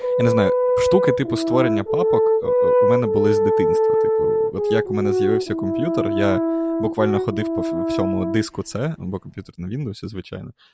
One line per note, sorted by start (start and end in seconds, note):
0.00 1.21 B4
1.23 1.83 E4
1.85 2.43 A4
2.43 3.02 B4
3.02 4.53 A4
4.54 4.84 G#4
4.85 5.45 F#4
5.46 6.97 E4
6.97 7.27 F#4
7.27 8.48 E4